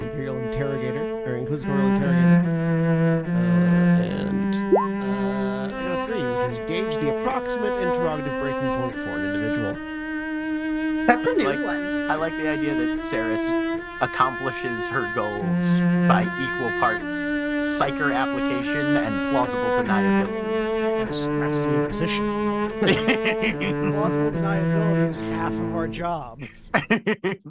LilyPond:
\new Staff \with { instrumentName = "cello" } { \time 4/4 \tempo 4 = 74 a2 g8 f8 e4 | f4 g2 c'8 b8 | a4 b4 c'4 d'4 | dis'2 d'4 dis'4 |
e'4 f'2 f4 | f'4 d'4 cis'4 d'8 cis'8 | b8 g8 a4 d4 gis4 | a4 d4 e4 a,4 | }